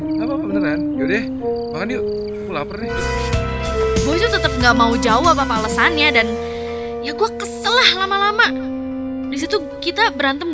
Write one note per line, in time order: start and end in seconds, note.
0.00 0.47 D#4
0.49 0.93 D4
0.93 1.40 C4
1.40 1.86 A#3
1.86 2.80 G#3
2.80 3.72 A#3
3.72 4.65 A3
4.68 5.62 C4
5.64 8.44 A#3
8.44 9.38 C4
9.39 10.32 C#4